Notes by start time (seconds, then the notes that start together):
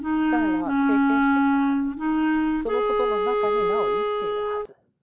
0.00 D#4
0.63 C#4
1.96 D#4
2.65 G#4